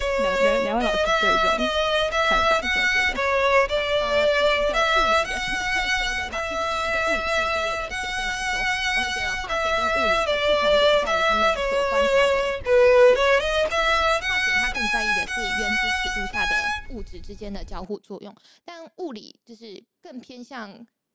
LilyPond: \new Staff \with { instrumentName = "violin" } { \time 4/4 \tempo 4 = 114 cis''4. dis''8 e''4 dis''4 | e''4 fis''4 cis''4 d''4~ | d''4 e''4 fis''2 | e''2. fis''4~ |
fis''2 e''4. d''8~ | d''4 e''4 cis''2 | b'4 cis''8 dis''8 e''4 fis''4 | gis''4 fis''2 gis''4 | }